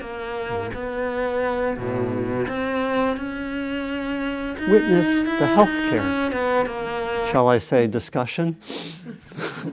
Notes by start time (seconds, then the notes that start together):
0.00 A#3
0.74 B3
1.76 B2
2.48 C4
3.16 C#4
4.58 D#4
5.25 E4
5.63 D#4
5.97 C#4
6.32 B3
6.65 A#3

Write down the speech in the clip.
You know, um, witness the healthcare, shall I say, discussion,